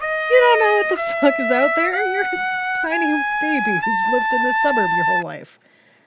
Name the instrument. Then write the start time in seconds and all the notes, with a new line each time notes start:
trumpet
0.00 D#5
0.96 E5
1.92 F#5
2.89 G#5
3.81 A5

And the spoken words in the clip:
"You don't know what the fuck is out there. You're a tiny baby who's lived in this suburb your whole life."